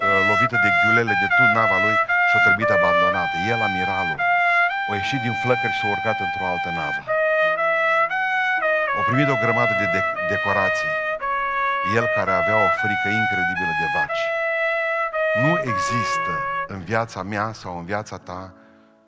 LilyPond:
\new Staff \with { instrumentName = "trumpet" } { \time 4/4 \tempo 4 = 115 e''4 f''4 g''8 f''8 e''4 | f''4 d''4 g''2 | f''4 g''2.~ | g''4. dis''4 e''4 fis''8~ |
fis''8 dis''8 cis''8 e''2 dis''8~ | dis''4. cis''4. dis''8 e''8~ | e''8 fis''4. gis''4 e''4~ | e''4 dis''4 cis''2 | }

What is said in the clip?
lovită de ghiulele de tu nava lui și o trebuit abandonată. El, amiralul, o ieșit din flăcări și s-a urcat într-o altă navă. O primit o grămadă de, de decorații. El care avea o frică incredibilă de vaci. Nu există în viața mea sau în viața ta